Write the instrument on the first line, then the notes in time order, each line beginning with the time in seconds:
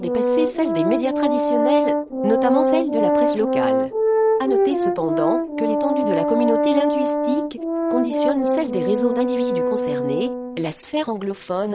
horn
0.00 B3
0.55 E4
1.02 D4
2.10 C4
2.86 D4
3.37 C4
3.91 A4
4.44 G4
4.70 F4
4.98 E4
5.46 D4
7.57 E4
8.09 D4
8.35 C4
8.59 B3